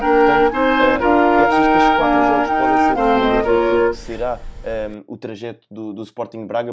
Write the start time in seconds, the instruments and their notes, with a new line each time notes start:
0.00 bassoon A#3, clarinet D4, oboe A#4, flute G5
0.48 bassoon C4, clarinet D#4, oboe C5, flute G#5
0.99 bassoon D4, clarinet F4, oboe A#4, flute F5
1.47 bassoon D#4, clarinet D#4, flute G5
1.97 clarinet A#3, bassoon D4, flute G#5
2.46 clarinet D#4, bassoon D#4, flute G5
2.94 bassoon A3, clarinet C4, oboe C5, flute F5
3.22 flute D#5
3.43 bassoon A#3, clarinet F4, oboe A#4, flute C#5